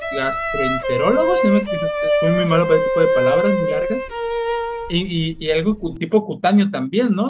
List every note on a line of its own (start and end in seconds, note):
0.00 0.82 E5
0.82 1.64 C5
1.66 2.48 D5
2.48 4.08 C5
4.08 4.91 A#4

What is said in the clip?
gastroenterólogo, si no me, soy muy malo para este tipo de palabras muy largas y, y, y, algo tipo cutáneo también, ¿no?